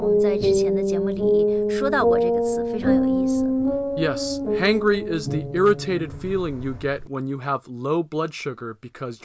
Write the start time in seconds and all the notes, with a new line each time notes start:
0.00 G#3
0.41 G3
1.18 G#3
2.01 A#3
2.83 C4
3.64 C#4
4.45 G#3
5.26 C#3